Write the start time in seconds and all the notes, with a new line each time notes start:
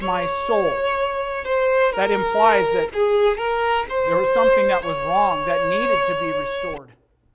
0.00 C#5
1.45 C5
1.92 A#4
2.93 G#4
3.37 A#4
3.89 C5
4.82 C#5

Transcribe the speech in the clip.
my soul. That implies that there was something that was wrong that needed to be restored.